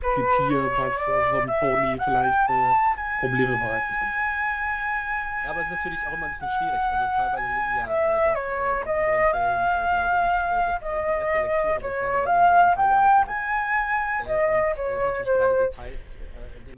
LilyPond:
\new Staff \with { instrumentName = "flute" } { \time 4/4 \tempo 4 = 122 b'4 cis''4 d''4 e''4 | fis''8 g''8 a''4 gis''2~ | gis''1~ | gis''4 fis''2 gis''4 |
e''4 cis''4 dis''4 f''4~ | f''2 dis''2 | cis''4 f''4 g''4 gis''4~ | gis''4 dis''4 cis''4 c''4 | }